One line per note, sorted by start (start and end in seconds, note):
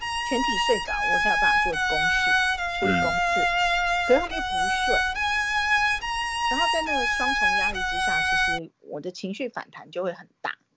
0.00 0.86 A#5
0.87 1.73 G#5
1.73 2.57 F#5
2.57 4.29 F5
4.30 5.14 F#5
5.14 6.00 G#5
6.01 6.86 A#5
6.86 7.72 G#5
7.74 8.59 F#5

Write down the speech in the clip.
全体睡着，我才有办法做公事，处理公事，嗯、可是他们又不睡，然后在那个双重压力之下，其实我的情绪反弹就会很大，